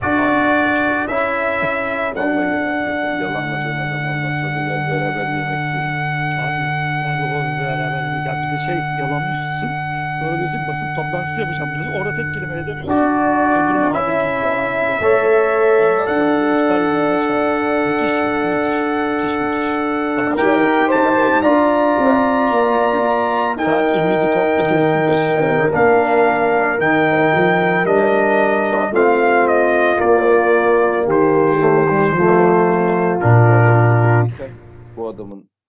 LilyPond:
<<
  \new Staff \with { instrumentName = "trumpet" } { \time 4/4 \tempo 4 = 56 d''4 e''4 fis''2~ | fis''1~ | fis''1 | d''4 e''2 fis''4~ |
fis''2. g''8 a''8 | ais''2 g''2 | f''4 g''4 dis''4 f''8 dis''8 | d''4 c''2 ais'4 | }
  \new Staff \with { instrumentName = "horn" } { \time 4/4 a'1~ | a'1~ | a'1~ | a'2 cis''4 d''4~ |
d''2. ais'8 c''8 | d''2 ais'2~ | ais'2. f'4~ | f'4 g'4 f'2 | }
  \new Staff \with { instrumentName = "trombone" } { \time 4/4 fis'4 e'4 d'2~ | d'1~ | d'1 | fis'4 e'4 a'2~ |
a'2. g'4 | f'2 dis'2 | d'4 dis'4 d'4 c'4 | ais4. a16 g16 a4 d'4 | }
  \new Staff \with { instrumentName = "tuba" } { \time 4/4 d'4 cis'4 d'4 d4~ | d1~ | d1 | d'4 cis'4 a4 d'4~ |
d'2. dis'4 | d'8 c'8 ais4 dis'4 dis4 | ais4 dis8 f8 g4 a4 | ais4 dis4 f4 ais,4 | }
>>